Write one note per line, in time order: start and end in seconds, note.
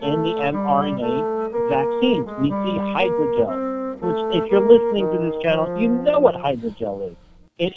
0.00 0.50 A3
0.52 1.00 G3
1.00 1.49 A3
1.51 2.24 A#3
2.24 2.48 G#3
2.48 2.98 G3
2.98 3.46 A#3
3.46 3.96 C4
4.01 4.48 A3
4.48 4.96 A#3
4.96 5.45 D#3
5.47 6.46 F3